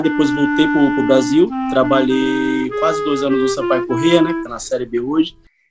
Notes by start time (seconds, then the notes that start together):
0.00 D4
1.47 C4
1.79 D4
2.07 D#4
2.68 G#4
3.27 G4
3.58 F4
3.86 E4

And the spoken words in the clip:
depois voltei para o Brasil, trabalhei quase dois anos no Sampaio Corrêa, né, que está na Série B hoje.